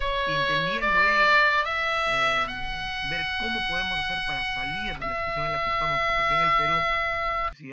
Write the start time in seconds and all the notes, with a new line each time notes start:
0.00 C#5
0.81 D5
1.64 E5
2.47 F#5
5.00 E5